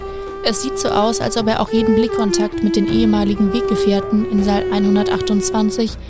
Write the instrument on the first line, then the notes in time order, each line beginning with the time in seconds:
viola
0.00 G4
1.67 A4
2.09 G4
2.28 F4
2.51 E4
3.35 G4
4.17 F#4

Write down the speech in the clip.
Es sieht so aus, als ob er auch jeden Blickkontakt mit den ehemaligen Weggefährten in Saal 128